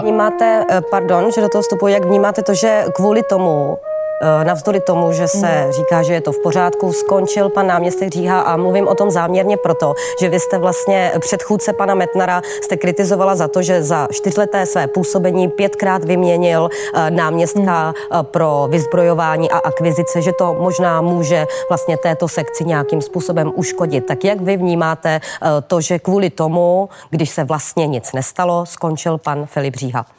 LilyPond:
\new Staff \with { instrumentName = "horn" } { \time 4/4 \tempo 4 = 78 f'4 ais'4. c''8 cis''4~ | cis''4 dis''4 cis''4 c''4 | gis'2 fis'8 gis'8 ais'4 | b'2. ais'4 |
gis'1~ | gis'1 | ais'4 c''2.~ | c''4 ais'8 gis'8 fis'2 | }